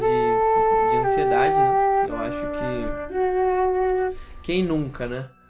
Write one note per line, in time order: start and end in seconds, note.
0.00 1.03 A4
1.03 2.07 G4
2.07 3.10 D4
3.10 4.13 F#4